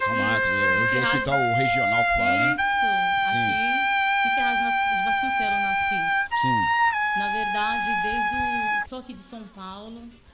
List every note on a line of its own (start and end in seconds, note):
0.00 1.29 C5
1.30 2.57 F5
2.57 6.28 G5
6.30 6.92 A#5
6.92 8.86 G#5